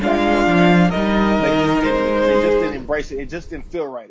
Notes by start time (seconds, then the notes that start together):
0.00 G#3 D4 F4 F5
0.46 F3
0.89 D#4 A#4 D#5
0.95 G3
1.38 D#3
1.82 G#3 C5
2.29 G#4